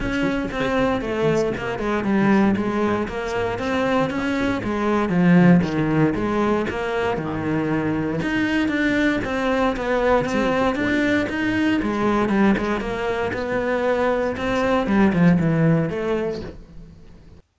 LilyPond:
\new Staff \with { instrumentName = "cello" } { \time 4/4 \tempo 4 = 117 cis'4 c'4 a4 ais8 gis8 | g4 gis4 ais4 c'4 | cis'4 gis4 f4 dis4 | gis4 ais4 dis2 |
dis'4 d'4 c'4 b4 | c'4 d'4 dis'4 gis4 | g8 gis8 ais4 b2 | c'4 g8 f8 e4 a4 | }